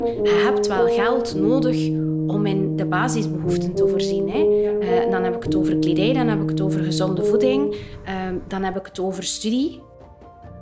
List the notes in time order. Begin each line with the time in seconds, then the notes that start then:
0.00 A#3
0.17 G#3
0.75 A#3
1.30 D#3
3.45 F3
3.74 G3
4.31 G#3
4.86 A#3
5.44 D#3
7.16 G#3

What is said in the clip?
Je hebt wel geld nodig om in de basisbehoeften te voorzien. Hè. Uh, dan heb ik het over kledij, dan heb ik het over gezonde voeding, uh, dan heb ik het over studie.